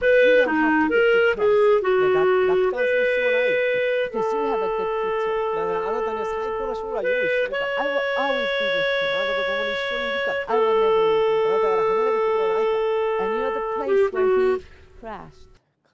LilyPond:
\new Staff \with { instrumentName = "clarinet" } { \time 4/4 \tempo 4 = 132 b'4 dis'4 ais'4 gis'4 | fis'2 b'2~ | b'4 a'2.~ | a'2.~ a'8 b'8~ |
b'8 cis''2.~ cis''8~ | cis''2. a'4~ | a'1~ | a'2~ a'8 g'8 fis'4 | }